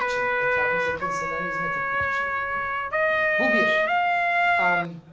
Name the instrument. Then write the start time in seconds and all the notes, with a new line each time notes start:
trumpet
0.00 B4
1.00 C#5
2.91 D#5
3.87 F5